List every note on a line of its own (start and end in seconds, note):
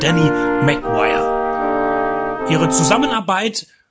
0.00 0.80 A#2
0.00 0.81 D4
0.00 0.80 F4
0.00 0.79 A#4
0.80 1.58 D#3
0.80 2.39 A#3
0.80 3.16 D#4
0.80 2.36 G4
1.58 2.37 D3
2.36 3.16 C3
2.36 3.16 C4
2.36 3.15 A4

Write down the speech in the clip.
Danny McGuire. Ihre Zusammenarbeit,